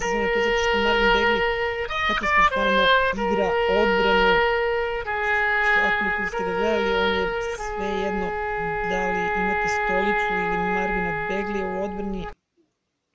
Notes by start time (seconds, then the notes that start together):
0.00 A#4
1.89 D#5
2.22 D5
2.50 C5
3.17 A#4
5.05 G#4
6.32 A#4
7.58 G#4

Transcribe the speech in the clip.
sezone, to je zato što Marvin Begli katastrofalno igra odbranu. Akoliko ste ga gledali, on je sve jedno da li imate stolicu ili Marvina Beglija u odbrani,